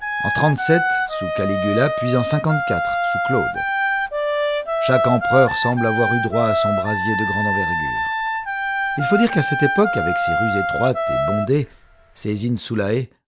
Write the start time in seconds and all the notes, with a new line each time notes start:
0.00 G#5
0.56 F#5
1.08 D#5
2.47 F5
3.54 G5
4.10 D5
4.65 E5
5.20 F5
5.47 A5
5.75 G5
6.30 E5
6.84 A5
8.44 G5
8.99 F5
9.28 G5
9.82 F5
10.93 E5